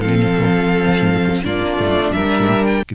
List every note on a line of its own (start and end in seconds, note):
0.00 1.43 F3
0.00 1.43 C4
0.00 1.41 A4
0.00 1.42 F5
1.43 1.77 A#3
1.43 2.83 D4
1.43 2.14 F4
1.43 2.12 D5
1.77 2.12 A3
2.12 2.83 G3
2.12 2.83 A#4
2.12 2.65 E5
2.65 2.83 G5